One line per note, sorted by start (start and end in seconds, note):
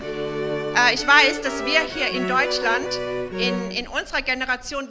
0.00 0.96 D3
0.00 0.96 A3
0.00 0.94 F#4
0.00 0.94 D5
0.94 1.44 D4
0.94 1.42 A4
0.94 1.41 A4
0.94 1.41 F#5
1.41 1.65 C#4
1.41 1.88 G4
1.41 1.62 A#4
1.41 1.89 E5
1.62 1.89 B3
1.62 1.85 B4
1.89 2.11 A#3
1.89 3.78 F#4
1.89 2.33 C#5
1.89 2.12 F#5
2.11 2.34 F#3
2.11 2.37 E5
2.33 2.82 B3
2.33 2.57 B4
2.33 2.61 D5
2.59 2.83 A#4
2.59 2.81 C#5
2.81 3.29 B2
2.81 3.29 B4
2.81 3.27 D5
3.30 3.77 F#3
3.30 3.77 A#4
3.30 3.78 C#5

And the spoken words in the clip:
Äh, ich weiß, dass wir hier in Deutschland, in, in unserer Generation,